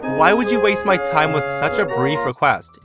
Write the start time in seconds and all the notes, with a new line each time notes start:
0.00 C4 D#4 G#4 G#5
0.40 G#3 G#4 C5
0.83 C#4 C#5 F5
1.26 C#3
1.69 B3
1.87 A#3 F#4 A#5
2.14 F4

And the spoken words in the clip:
Why would you waste my time with such a brief request?